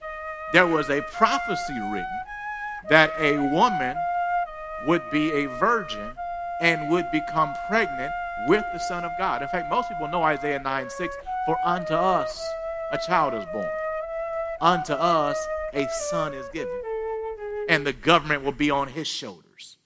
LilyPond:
\new Staff \with { instrumentName = "flute" } { \time 4/4 \tempo 4 = 107 dis''2 f''4 fis''4 | gis''4 dis''4 fis''4 f''4 | dis''2. f''4~ | f''1~ |
f''2. cis''4 | fis''4 dis''4 e''2 | dis''4 e''4 fis''8 e''8 dis''4 | e''8 d''8 cis''8 b'8 a'4 gis'4 | }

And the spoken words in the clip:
There was a prophecy written that a woman would be a virgin and would become pregnant with the Son of God. In fact, most people know Isaiah 9 6 For unto us a child is born, unto us a son is given, and the government will be on his shoulders.